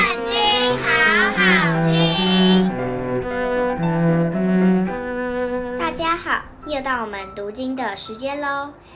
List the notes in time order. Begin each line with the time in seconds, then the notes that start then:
0.00 A#3
0.50 B3
0.79 A#3
1.05 G#3
1.36 F#3
1.60 E3
2.16 F#3
2.69 B2
3.22 B3
3.77 E3
4.33 F#3
4.88 B3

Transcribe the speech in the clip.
经》，好好听。大家好，又到我们读经的时间喽。